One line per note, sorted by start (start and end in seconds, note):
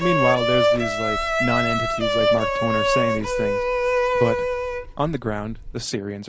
0.00 0.36 C#5
0.36 0.77 D5
0.79 2.00 E5
2.00 2.38 D5
2.38 3.20 C#5
3.22 4.85 B4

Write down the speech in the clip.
meanwhile, there's these like non-entities like Mark Toner saying these things, but on the ground, the Syrians